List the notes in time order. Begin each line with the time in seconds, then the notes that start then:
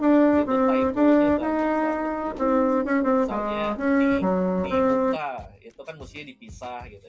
0.00 D4
0.46 C4
0.95 D4
1.40 D#4
2.38 C4
2.85 C#4
3.03 C4
3.29 G#3
3.77 C#4
4.21 F#3
4.69 C4